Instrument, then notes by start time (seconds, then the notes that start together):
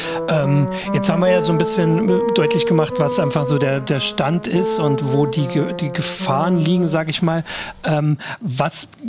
bassoon
0.00 E3
0.41 F#3
0.83 G3
1.23 A3
2.05 A#3
2.87 B3
3.69 G#3
4.51 A3
5.34 F3
6.18 F#3